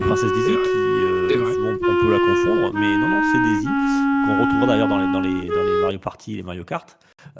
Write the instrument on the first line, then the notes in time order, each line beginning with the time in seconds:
clarinet
0.00 F#4
1.79 F4
2.71 D#4
3.62 C#4
5.46 G#4